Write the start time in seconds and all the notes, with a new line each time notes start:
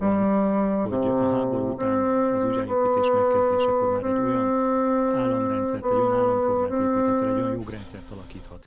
0.00 G3
0.89 C3
1.77 C4
2.67 B3
4.01 C4
5.81 B3
6.68 C4